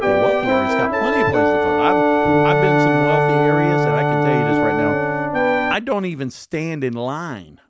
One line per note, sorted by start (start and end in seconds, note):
0.00 0.45 B3
0.00 0.44 G4
0.00 0.43 D5
0.00 0.90 G5
0.43 0.88 C4
0.43 1.32 E4
0.43 0.66 C5
0.67 0.89 A#4
0.88 1.32 C#4
0.88 5.34 A4
0.88 1.33 A5
1.32 5.75 D4
1.32 2.21 D4
1.32 5.33 F#5
2.24 4.47 D3
4.47 4.90 D4
4.90 5.32 C#4
5.32 5.75 B3
5.32 5.75 B4
5.32 5.75 G5